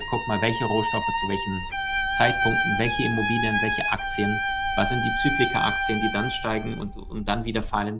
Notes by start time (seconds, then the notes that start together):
0.00 A#5
1.71 G5
2.82 G#5
3.98 G5